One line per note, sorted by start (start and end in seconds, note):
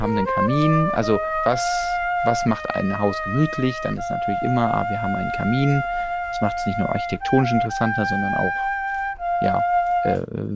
0.01 0.25 A#4
0.25 0.47 C5
0.47 0.97 D5
1.00 1.49 D#5
1.49 2.47 F5
2.47 3.95 D#5
3.97 7.19 F5
7.19 7.42 G5
7.42 7.67 F5
7.68 9.17 G5
9.17 10.16 F5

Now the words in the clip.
haben einen Kamin. Also was, was macht ein Haus gemütlich? Dann ist natürlich immer, ah, wir haben einen Kamin. Das macht es nicht nur architektonisch interessanter, sondern auch, ja, äh,